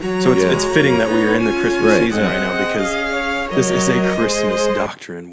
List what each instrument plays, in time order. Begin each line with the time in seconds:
0.00 cello F#3, viola F#4, violin C#5 A#5
0.38 cello G#3
0.70 cello A#3
1.06 cello B3, viola D#4
1.39 cello C#4, viola F4, violin G#5
2.09 cello C4, viola G#4, violin D#5 F#5
2.78 cello C#4, violin F5
3.12 violin C#5
3.49 cello F#3, viola A#4, violin D#5
4.16 cello G#3, viola G#4, violin C5